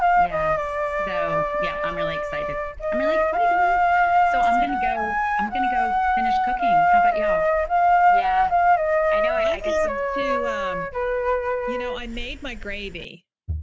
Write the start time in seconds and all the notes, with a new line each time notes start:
0.00 F5
0.30 D#5
0.57 D5
2.79 D#5
3.32 F5
4.66 F#5
4.94 G#5
5.49 F#5
6.59 F5
7.11 D#5
7.68 F5
8.21 F#5
8.49 F5
8.76 D#5
9.28 E5
9.61 D#5
9.87 C#5
10.92 B4